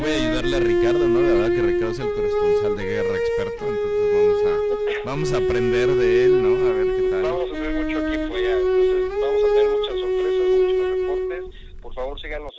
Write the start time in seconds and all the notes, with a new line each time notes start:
0.00 D#4
0.41 F4
1.99 G#4
2.79 A#4
3.57 G#4
5.15 F#4
7.52 D#4
8.31 F#4
9.10 G#4
9.89 F#4